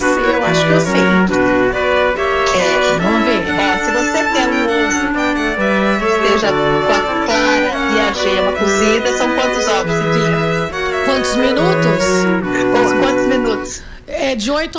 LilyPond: <<
  \new Staff \with { instrumentName = "violin" } { \time 4/4 \tempo 4 = 140 b'8 cis''8 d''4 cis''4 b'4 | d''4 e''4 d''4 e''4 | fis''4 a''4. g''8 fis''4 | g''8 fis''8 e''2 d''4~ |
d''4 g''4 fis''4 d''4 | e''4 dis''2 e''4~ | e''4 fis''8 e''8 dis''4 cis''4~ | cis''4 b'2. | }
  \new Staff \with { instrumentName = "trumpet" } { \time 4/4 fis'8. b'4~ b'16 ais'4 fis'4 | b'4 cis''4 b'4 a'4~ | a'1 | d''2 cis''4 a'4~ |
a'4 b'4 cis''4 b'4~ | b'1~ | b'4 cis''4. b'4. | ais'4 fis'2. | }
  \new Staff \with { instrumentName = "clarinet" } { \time 4/4 d'8 e'8 fis'8 g'8 cis'8 fis'8 d'4 | fis'4 g'4 fis'4 e'4 | d'2 e'4 d'4~ | d'4 b'4 a'8 g'8 fis'4~ |
fis'8 e'8 d'4 cis'4 fis'4 | g'4 fis'8 e'8 fis'16 gis'16 a'8 gis'4~ | gis'4 fis'4. gis'16 a'16 gis'4 | fis'8 e'8 d'2. | }
  \new Staff \with { instrumentName = "cello" } { \time 4/4 b4 e4 fis4 b,4 | b4 ais4 b4 cis'4 | d'2 cis'4 d'8 cis'8 | b8 a8 g4 a4 d4 |
d'8 c'16 cis'16 b4 ais4 b4 | g8 a8 b2 e4~ | e4 ais4 b4 e4 | fis4 b,2. | }
>>